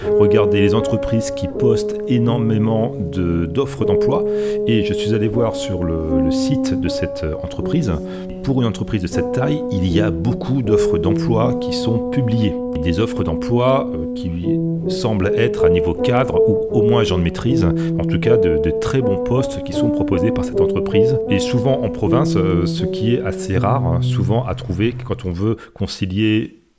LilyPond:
\new Staff \with { instrumentName = "tuba" } { \time 4/4 \tempo 4 = 79 gis4 cis'4 gis4 cis4~ | cis4 gis2 cis'4 | c'4 cis'4 fis2 | b4 e8 fis8 gis8 e8 b4~ |
b2. e8 fis8 | gis8 a8 b8 a8 gis8 fis8 e4 | a4 b8 cis'8 d'8 b8 g8 a8 | b4 e4 fis4 b,4 | }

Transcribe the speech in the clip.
regarder les entreprises qui postent énormément d'offres d'emploi. Et je suis allé voir sur le, le, site de cette entreprise. Pour une entreprise de cette taille, il y a beaucoup d'offres d'emploi qui sont publiées. Des offres d'emploi euh, qui semble être à niveau cadre ou au moins de maîtrise, en tout cas de, très bons postes qui sont proposés par cette entreprise. Et souvent en province, euh, ce qui est assez rare, hein, souvent à trouver quand on veut concilier